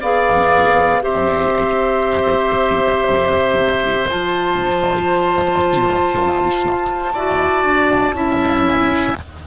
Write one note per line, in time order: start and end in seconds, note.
0.00 1.03 B3
0.00 1.01 G#4
0.00 1.02 D5
0.00 1.03 F5
1.01 3.05 C4
1.01 4.06 G4
1.01 7.13 C5
1.01 4.08 E5
3.05 4.07 C3
4.09 6.11 F3
4.09 7.14 F4
4.09 8.68 A5
6.11 7.13 F4
7.13 7.64 E4
7.13 8.14 F#4
7.13 8.14 D5
7.64 8.12 D4
8.12 9.14 C#4
8.12 9.15 E4
8.12 9.15 E5
8.68 9.15 G#5